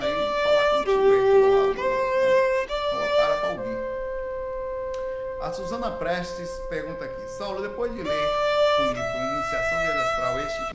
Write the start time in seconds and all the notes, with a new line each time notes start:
0.00 D5
0.85 G4
1.77 C5
2.68 D5
3.57 C5
8.04 D5
8.96 E5